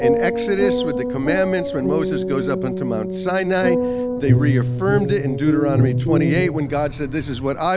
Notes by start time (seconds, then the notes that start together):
0.00 A#3
0.58 B3
1.25 C#4
1.82 F#3
3.62 B3
4.27 B2
4.87 C#3
5.44 D#3
5.75 B2
6.05 E3
6.34 C#3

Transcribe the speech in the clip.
in Exodus with the commandments when Moses goes up onto Mount Sinai. They reaffirmed it in Deuteronomy 28 when God said, This is what I